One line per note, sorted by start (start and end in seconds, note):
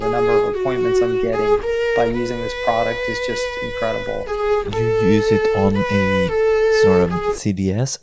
0.00 0.54 G#4
0.54 1.33 F#4
1.33 1.59 G#4
1.62 2.14 A#4
2.14 4.26 B4
4.26 4.67 G#4
4.72 5.75 A4
5.75 6.28 B4
6.28 7.09 A4
7.10 7.37 G#4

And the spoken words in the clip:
The number of appointments I'm getting by using this product is just incredible. You use it on a sort of CDS